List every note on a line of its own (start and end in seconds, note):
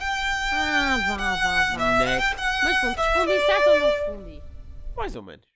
0.00 1.18 G5
1.18 1.77 F#5
1.79 2.06 E5
2.06 2.18 F#5
2.18 2.33 G5
2.37 2.96 F#5
2.97 3.26 E5
3.26 4.14 D5